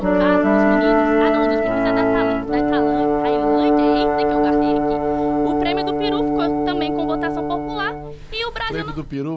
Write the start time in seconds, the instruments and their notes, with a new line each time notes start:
0.00 bassoon F#3, clarinet D4, oboe A4, flute D5
0.43 bassoon G3, flute E5
0.80 bassoon A3
1.64 bassoon A2, clarinet C#4
2.42 bassoon D3, clarinet D4, flute F#5